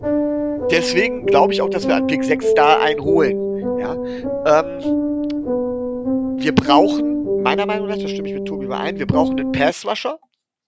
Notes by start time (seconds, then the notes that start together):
0.02 D4
0.60 B3
1.23 G3
1.82 C4
2.41 A3
3.04 G3
3.61 B3
4.23 C#4
4.82 D4
5.45 B3
6.04 C4
6.65 D4
7.25 G3
9.11 C4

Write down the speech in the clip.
deswegen glaube ich auch, dass wir an Pick 6 da einen holen. Ja. Ähm, wir brauchen, meiner Meinung nach, da stimme ich mit Tobi überein, wir brauchen einen Pass-Rusher,